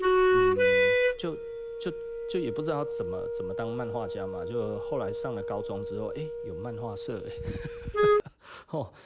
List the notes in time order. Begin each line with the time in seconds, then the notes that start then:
0.00 F#4
0.56 B4
1.14 A#4
7.94 G#4